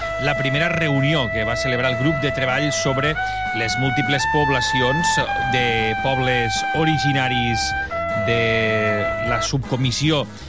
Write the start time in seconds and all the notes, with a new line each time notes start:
0.00 E5
3.15 F#5
4.18 A5
5.26 G5
7.89 E5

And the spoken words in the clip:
la primera reunió que va celebrar el grup de treball sobre les múltiples poblacions de pobles originaris de la subcomissió